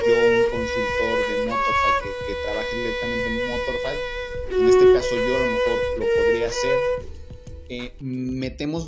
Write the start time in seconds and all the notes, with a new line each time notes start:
0.00 A#4
0.49 B4
1.50 C#5
2.00 B4
4.50 F#4
4.99 B4
6.00 A#4
6.51 B4